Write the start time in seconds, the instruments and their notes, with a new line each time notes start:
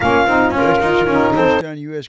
0.00 double bass A#3, saxophone C#4, horn F4, clarinet F5
0.26 double bass C4, saxophone D#4
0.50 double bass C#4, saxophone F4
0.56 clarinet A#4
0.80 double bass D#4
1.06 double bass C#4, saxophone D#4
1.35 double bass C4, horn A4, clarinet C5